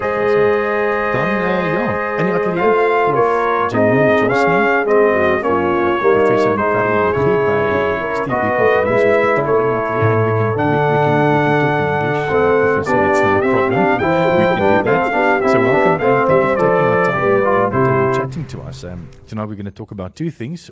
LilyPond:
<<
  \new Staff \with { instrumentName = "trumpet" } { \time 4/4 \tempo 4 = 105 dis''1~ | dis''8 f''4 cis''4 dis''4 f''8~ | f''8 dis''4 cis''2 c''8~ | c''8 cis''2 dis''4 e''8~ |
e''8 cis''2 fis''4.~ | fis''2~ fis''8 d''4 e''8 | f''8 g''4. f''4 e''4 | f''8 e''8 d''2 c''4 | }
  \new Staff \with { instrumentName = "horn" } { \time 4/4 c''1~ | c''4. ais'4 gis'4.~ | gis'4 fis'8 f'4 dis'4 gis'8~ | gis'2 ais'8 b'4.~ |
b'8 a'2.~ a'8~ | a'2~ a'8 g'4.~ | g'8 c''4 b'8 a'8 g'4. | c''2 b'4 g'4 | }
  \new Staff \with { instrumentName = "trombone" } { \time 4/4 gis'1~ | gis'8 f'2 dis'4 cis'8~ | cis'8 c'4 cis'4 ais4 dis'8~ | dis'8 e'2 fis'4 e'8~ |
e'2~ e'8 d'4.~ | d'4. c'4 d'4 c'8 | d'8 e'4 d'8 c'8 d'8 e'8 d'8 | c'4 a'4 g'8 f'8 e'4 | }
  \new Staff \with { instrumentName = "tuba" } { \time 4/4 gis1~ | gis8 a4 ais4 c'4 cis'8~ | cis'8 gis4 ais4 g4 gis8~ | gis8 cis4 cis'4 b8 a8 gis8~ |
gis8 a4 a,4 d4.~ | d4. a4 b4 c'8~ | c'8 e8 f8 g8 a8 b8 c'8 b8 | a8 g8 f4 g4 c4 | }
>>